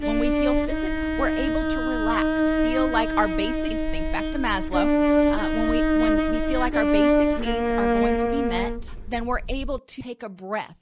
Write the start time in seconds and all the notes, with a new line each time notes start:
0.00 D4
0.66 D#4
4.72 D4
5.36 D#4
6.71 D4
7.43 A#3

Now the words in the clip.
When we feel physical, we're able to relax. Feel like our basic think back to Maslow. Uh, when we when we feel like our basic needs are going to be met, then we're able to take a breath.